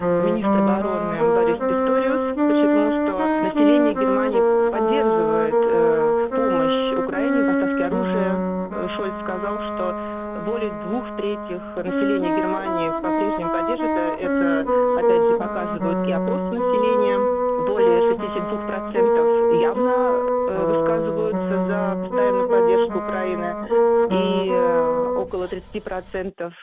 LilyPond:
\new Staff \with { instrumentName = "bassoon" } { \time 4/4 \tempo 4 = 76 f8 g8 gis8 ais8 c'4 d'4 | dis'8 d'8 c'8 ais8 a4 ais4 | c'4 cis'4 fis4 gis4~ | gis2. cis'8 dis'8 |
e'8 dis'8 e'8 dis'8 cis'8 b8 ais8 gis8 | fis4 b4. ais8 gis4 | ais4 b4 e4 fis4 | b8 ais8 gis4 ais8 fis8 b4 | }